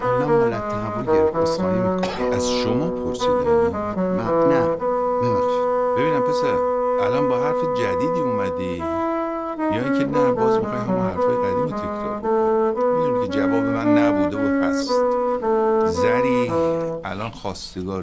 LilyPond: \new Staff \with { instrumentName = "bassoon" } { \time 4/4 \tempo 4 = 113 b8 ais8 gis4 dis8 e8 fis4 | b,2 b8 ais8 gis8 fis8 | e4 b2.~ | b1~ |
b8 e'4. dis'8 cis'8 b8 a8 | gis8 fis8 b4 gis4 a4 | b4 cis'4 d'4 cis'4 | b4 a4 b4 e4 | }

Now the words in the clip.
الان حالت هوا گرفت اسخایی می‌کنه از شما پرسیدم؟ من نه. ببخشید. ببینم پسر الان با حرف جدیدی اومدی؟ یا اینکه نه باز می‌خوای همون حرفای قدیم رو تکرار بکنی؟ می‌دونی که جواب من نبوده و هست. زری الان خواستگار